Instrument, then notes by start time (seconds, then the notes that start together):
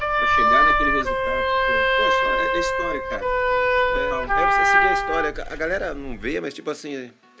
oboe
0.00 D5
1.04 C5
3.20 B4
4.27 G4